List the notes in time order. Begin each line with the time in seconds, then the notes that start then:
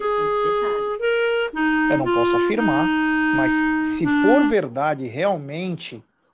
0.00 G#4
0.99 A#4
1.53 D#4
2.02 F4
2.55 D#4
4.02 D4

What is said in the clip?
Tem esse detalhe. Eu não posso afirmar, mas se for verdade realmente